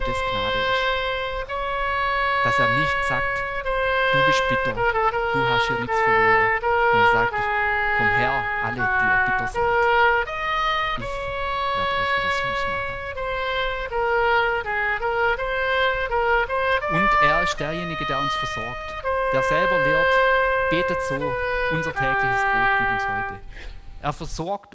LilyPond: \new Staff \with { instrumentName = "oboe" } { \time 4/4 \tempo 4 = 82 c''2 cis''2~ | cis''4 c''4. ais'16 a'16 ais'4 | a'4 ais'4 gis'2 | fis'4 ais'4 dis''4 cis''4~ |
cis''2 c''4 ais'4 | gis'8 ais'8 c''4 ais'8 c''8 d''4 | dis''2 c''2~ | c''4 b'4 g'2 | }